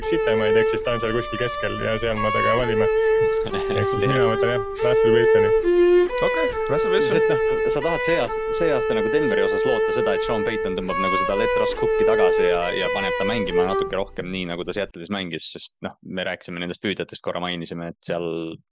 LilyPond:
\new Staff \with { instrumentName = "viola" } { \time 4/4 \tempo 4 = 138 a'2 d''2~ | d''4 cis''4 a'2 | g'2. a'4~ | a'4 f'4 b'4 a'4~ |
a'2 b'4 a'4~ | a'1~ | a'4 cis''4 b'4 a'4~ | a'4 b'2 a'8 g'8 | }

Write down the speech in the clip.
üks sitemaid, ehk siis ta on seal kuskil keskel ja seal me temaga valime. ehk siis mina mõtlen jah, Russell Wilsoni. Okei okay,, Russell Wilson. sest noh, sa tahad see aasta, see aasta nagu Denveri osas loota seda, et Sean Payton tõmbab nagu seda let Russ Cooki tagasi ja, ja paneb ta mängima natuke rohkem nii, nagu ta Seattle'is mängis, sest noh, me rääkisime nendest püüdjatest korra mainisime, et seal,